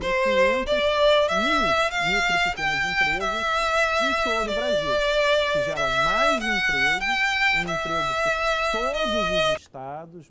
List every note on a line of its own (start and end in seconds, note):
0.02 0.66 C5
0.66 1.28 D5
1.28 1.90 E5
1.90 2.54 F5
2.56 3.19 G5
3.19 4.47 E5
4.47 5.75 D5
5.76 6.39 E5
6.40 7.00 F#5
7.00 7.64 G5
7.67 8.93 E5
8.93 9.57 D#5